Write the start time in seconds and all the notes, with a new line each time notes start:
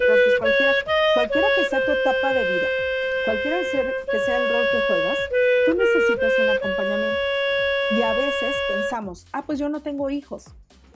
0.00 B4
0.43 C#5
0.85 D#5
1.29 C#5
1.70 C5
4.07 C#5
5.31 B4
5.76 A#4
6.17 C5
6.60 C#5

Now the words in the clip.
trastes, cualquiera, cualquiera que sea tu etapa de vida, cualquiera que sea el rol que juegas, tú necesitas un acompañamiento. Y a veces pensamos, ah, pues yo no tengo hijos,